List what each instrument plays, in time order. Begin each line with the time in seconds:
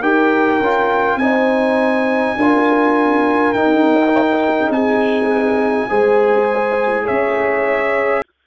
0.00 tuba D#4, trombone G4, horn A#4, trumpet G5
0.59 tuba C#4, trombone F4
1.15 tuba C4, trombone D#4, horn C5, trumpet G#5
2.36 tuba D4, trombone F4, horn A#4
3.52 tuba D#4, trombone D#4, trumpet G5
4.69 tuba C4, horn G#4, trumpet G#5
5.89 tuba G#3, trombone G#4, horn C5
7.04 tuba C#4, horn C#5, trumpet E5